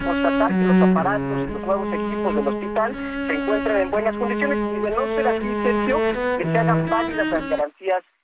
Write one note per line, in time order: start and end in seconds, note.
0.00 0.48 C#4
0.48 0.97 F#3
1.00 1.48 C#3
1.48 2.93 G#3
2.93 3.91 C#4
3.94 4.92 G#3
4.92 5.41 A3
5.41 5.90 G#3
5.90 6.14 A3
6.14 6.39 B3
6.43 6.87 E3
6.87 7.11 E4
7.11 7.35 D#4
7.38 7.61 C#4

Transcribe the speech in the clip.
constatar que los aparatos y los nuevos equipos del hospital se encuentren en buenas condiciones y de no ser así, Sergio, que se hagan válidas las garantías